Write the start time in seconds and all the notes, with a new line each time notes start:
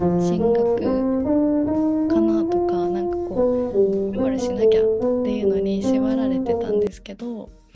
0.00 F3
0.39 A#3
0.84 C4
1.24 D4
1.66 D#4
2.08 E4
2.48 F4
3.35 B3
3.73 G3
4.17 C4
4.37 B3
4.58 A3
5.00 B3
5.41 G3
5.83 C4
6.45 A#3
6.66 G#3